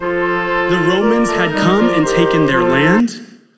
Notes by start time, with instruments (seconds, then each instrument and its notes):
0.00 bassoon F3, clarinet F4, oboe A4, flute C5
0.99 bassoon A#3, oboe A#4, flute D5
1.26 bassoon A3
1.47 bassoon G3, clarinet D#4, flute D#5
1.75 bassoon F3, clarinet F4, flute D5
2.01 bassoon D#3, clarinet G4, flute C5
2.50 bassoon F3, clarinet F4, oboe A4
2.76 clarinet D#4